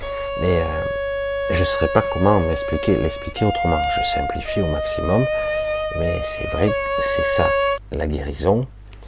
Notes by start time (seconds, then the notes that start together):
0.01 C#5
3.35 F5
4.44 D#5
6.67 C#5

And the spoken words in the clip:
mais euh, je ne saurais pas comment m'expliquer, l'expliquer autrement. Je simplifie au maximum, mais c'est vrai que c'est ça, la guérison.